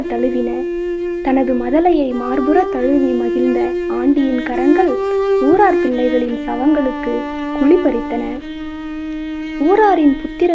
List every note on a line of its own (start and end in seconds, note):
0.02 2.10 F4
2.10 2.79 G4
2.79 4.16 F4
4.16 4.51 D#4
4.53 4.87 F4
4.87 5.57 G4
5.58 5.91 F4
5.91 6.26 D#4
6.30 8.39 D4
8.41 10.49 D#4